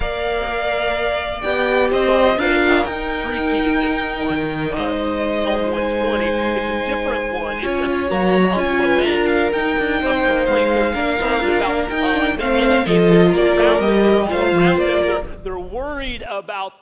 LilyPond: <<
  \new Staff \with { instrumentName = "violin" } { \time 4/4 \tempo 4 = 126 f''2. g''4 | dis''4 f''4 g''2~ | g''2 dis''2 | gis''1~ |
gis''4 ais''4 gis''4 ais''8 f''8 | g''2 f''2~ | f''4 g''4 f''4 dis''4 | d''4 dis''4 f''4 d''4 | }
  \new Staff \with { instrumentName = "violin" } { \time 4/4 d''1 | c''4 ais'2.~ | ais'2 c''2~ | c''1 |
cis''2~ cis''8 b'8 ais'4~ | ais'4 c''2 ais'4~ | ais'2 c''4 a'4 | ais'2 c''4. ais'8 | }
  \new Staff \with { instrumentName = "viola" } { \time 4/4 ais'2. g'4~ | g'4 f'4 dis'2~ | dis'1~ | dis'1 |
f'4 fis'4 f'2 | dis'2. d'8 dis'8 | f'8 d'8 dis'8 d'8 c'4 f'4~ | f'4 g'4 f'2 | }
  \new Staff \with { instrumentName = "cello" } { \time 4/4 ais2. b4 | c'4 d'4 dis'2~ | dis'4 dis4 gis2~ | gis1 |
cis'4 fis4 cis'4 d'4 | dis'8 d'8 c'8 ais8 gis4 ais8 c'8 | d'8 ais8 dis'4 a4 f4 | ais8 a8 g4 a8 f8 ais4 | }
>>